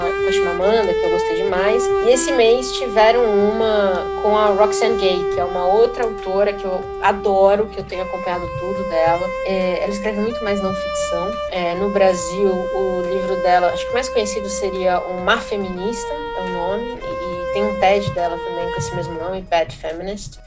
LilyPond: \new Staff \with { instrumentName = "violin" } { \time 4/4 \tempo 4 = 99 g'4 a'4. g'4 e'8 | g'1~ | g'1~ | g'4 c''2.~ |
c''4 d''2 c''4~ | c''1~ | c''2 ais'2 | c''2 ais'2 | }